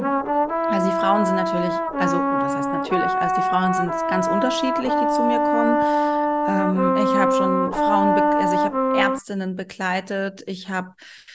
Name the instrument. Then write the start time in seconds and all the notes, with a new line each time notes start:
trombone
0.00 C#4
0.24 D4
0.48 E4
1.92 C#4
2.90 F#4
3.87 E4
4.87 D4
6.74 C4
7.75 D4
8.71 C4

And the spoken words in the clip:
Also die Frauen sind natürlich, also das heißt natürlich, also die Frauen sind ganz unterschiedlich, die zu mir kommen. Ähm, ich habe schon Frauen, also ich habe Ärztinnen begleitet, ich habe